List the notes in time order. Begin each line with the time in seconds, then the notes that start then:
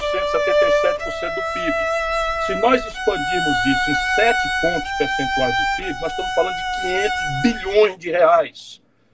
0.00 D5
0.99 E5
2.93 F#5
4.84 G5
5.82 F#5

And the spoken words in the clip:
77% do PIB. Se nós expandirmos isso em 7 pontos percentuais do PIB, nós estamos falando de 500 bilhões de reais.